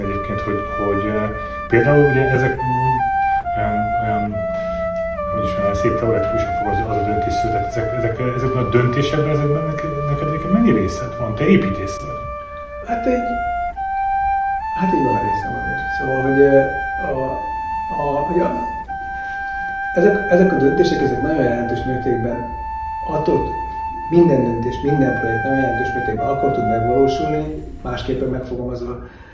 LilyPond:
\new Staff \with { instrumentName = "flute" } { \time 4/4 \tempo 4 = 70 d''2 g''4 a''8 g''8 | f''4 e''4 d''4 e''8 f''16 g''16 | f''4 e''8 d''2~ d''8~ | d''2. f''4 |
g''4 a''4 g''2 | a''2 g''2~ | g''2 a''2~ | a''4 g''4. f''4. | }